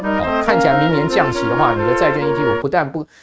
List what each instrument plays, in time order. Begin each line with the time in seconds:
0.00 bassoon G3, clarinet D#4, oboe A#4, flute D#5
0.21 bassoon A3, clarinet C4, oboe C5
0.44 bassoon A#3, clarinet C#4, oboe A#4, flute F5
0.67 bassoon C4, clarinet D#4
0.89 bassoon C#4, clarinet F4, flute A#4
1.07 bassoon C4, oboe A4, flute C5
1.33 bassoon C#4, oboe A#4, flute C#5
1.54 bassoon D#4
1.75 bassoon F4, oboe A4, flute C5
2.19 bassoon A#3, oboe A#4, flute C#5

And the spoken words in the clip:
哦，看起来明年降息的话，你的债券 ETF 不但不